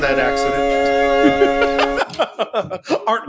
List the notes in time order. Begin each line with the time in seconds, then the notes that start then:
0.00 C#4 G#4 C#5 F5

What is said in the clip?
that accident. Aren't